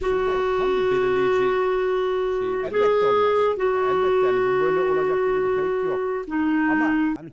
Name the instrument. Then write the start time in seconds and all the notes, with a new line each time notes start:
clarinet
0.01 F#4
2.70 G#4
3.56 F#4
6.27 D#4